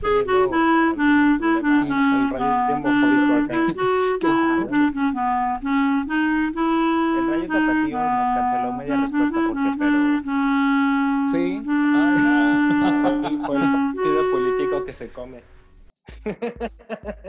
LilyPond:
\new Staff \with { instrumentName = "clarinet" } { \time 4/4 \tempo 4 = 129 gis'8 fis'8 e'4 d'4 e'8 d'8 | cis'4 b4 d'4. e'8 | fis'4 e'4 d'8 cis'8 b4 | cis'4 dis'4 e'2 |
dis'4 b2 cis'8 d'8 | e'8 cis'8 d'4 cis'2~ | cis'4 d'2.~ | d'4 cis'4 fis'2 | }